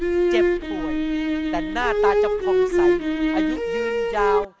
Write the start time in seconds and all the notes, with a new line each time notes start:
0.00 F4
0.62 D#4
1.80 G#4
2.40 F#4
2.70 F4
2.99 D#4
3.56 A#4
4.14 G#4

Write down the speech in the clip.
เจ็บป่วยแต่หน้าตาจะผ่องใสอายุยืนยาว